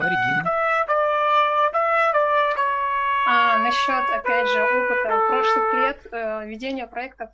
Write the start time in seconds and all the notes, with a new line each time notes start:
0.00 F#5
0.44 E5
0.87 D5
1.73 E5
2.13 D5
2.56 C#5
4.24 B4
5.09 A4